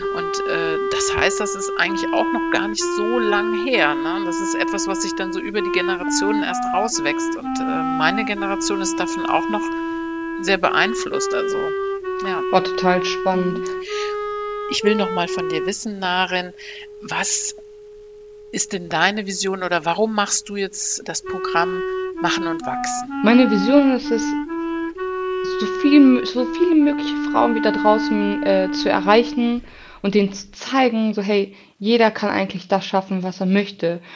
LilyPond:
\new Staff \with { instrumentName = "clarinet" } { \time 4/4 \tempo 4 = 65 g'2 e'4 f'4 | e'2 f'8 d'8 b8 e'8 | c'4 e'2~ e'8 fis'8 | g'4 fis'2 gis'4 |
a'8 fis'8 gis'2.~ | gis'2. fis'4 | e'8 b8 cis'4 d'8 e'8 fis'4~ | fis'8 e'8 d'2. | }